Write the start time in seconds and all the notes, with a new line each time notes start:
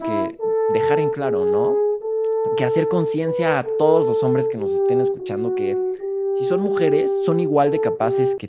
0.00 E4
0.39 A4
1.19 G#4
2.01 A4
3.21 B4
3.63 A4
4.57 G4
5.18 F#4
5.99 G4
7.61 A4
7.99 G4